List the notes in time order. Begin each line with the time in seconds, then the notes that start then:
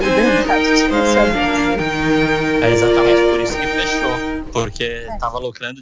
0.00 C4 D#4 C5 G#5
0.24 D4
0.45 D#4 A#4 G5
0.88 G#3 C5 F5
1.32 A#3 D4 A#4
1.77 D#3 D#4 G5
2.61 A#3 F4 D5
3.50 D#4 G5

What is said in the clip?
Liberdade tinha os chaveiros dele. É exatamente por isso que fechou. Porque É. tava lucrando